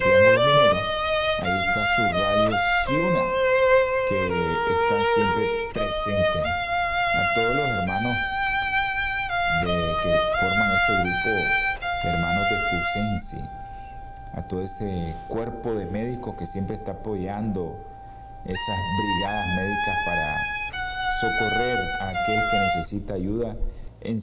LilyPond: \new Staff \with { instrumentName = "violin" } { \time 4/4 \tempo 4 = 84 c''8 d''8 dis''4 f''4 dis''8 f''8 | c''2 ais'2 | dis''4 f''2 g''4~ | g''4 f''8 dis''4 f''4 g''8~ |
g''8 f''2 g''4.~ | g''1~ | g''2 ais''4 gis''4~ | gis''4 fis''2 f''4 | }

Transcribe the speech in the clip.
Triángulo Minero, ahí está su radio Ciuna, que están siempre presentes. A todos los hermanos de, que forman ese grupo de hermanos de Fusensi, a todo ese cuerpo de médicos que siempre está apoyando esas brigadas médicas para socorrer a aquel que necesita ayuda en